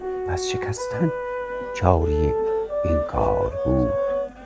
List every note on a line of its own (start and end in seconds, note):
0.00 0.76 F#4
0.76 1.93 B4
1.96 2.69 A4
2.69 3.08 D5
3.12 3.50 B4
3.50 4.28 C#5